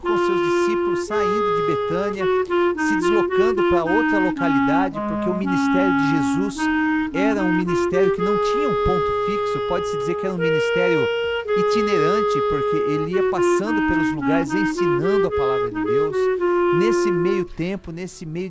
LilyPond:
\new Staff \with { instrumentName = "clarinet" } { \time 4/4 \tempo 4 = 110 f'2 gis'2 | fis'8 f'8 dis'8 f'8 fis'8 f'8 dis'4 | cis'4 gis4 cis'2 | dis'4 cis'8 dis'8 f'8 g'8 gis'4~ |
gis'2. ais'4~ | ais'4 gis'2. | fis'8 f'8 dis'4 cis'8 dis'8 f'8 g'8 | gis'8. dis'16 gis'8 fis'8 f'2 | }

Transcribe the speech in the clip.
com seus discípulos, saindo de Betânia, se deslocando para outra localidade, porque o ministério de Jesus era um ministério que não tinha um ponto fixo, pode-se dizer que era um ministério itinerante, porque ele ia passando pelos lugares ensinando a palavra de Deus. Nesse meio tempo, nesse meio